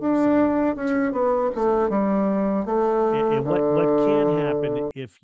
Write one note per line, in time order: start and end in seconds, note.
0.00 0.75 D4
0.75 1.12 C#4
1.12 1.50 B3
1.55 1.89 A3
1.89 2.65 G3
2.65 3.41 A3
3.44 4.91 D3